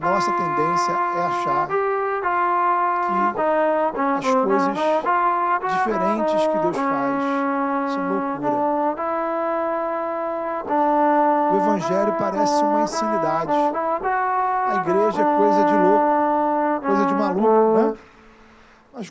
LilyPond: \new Staff \with { instrumentName = "trombone" } { \time 4/4 \tempo 4 = 107 f'2. g'4 | f'2 dis'4 cis'8 c'8 | cis'8 dis'8 f'4 fis'8 e'8 dis'4 | cis'2. d'4 |
e'2. d'4~ | d'4 e'4 d'4 e'4 | d'8 e'8 fis'4. e'8 d'4~ | d'2 cis'4 a4 | }